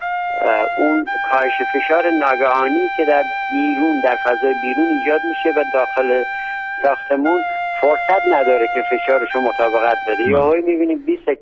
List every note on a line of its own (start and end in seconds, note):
0.00 1.03 F5
1.05 7.24 G5
7.24 9.29 F5
9.29 10.32 G5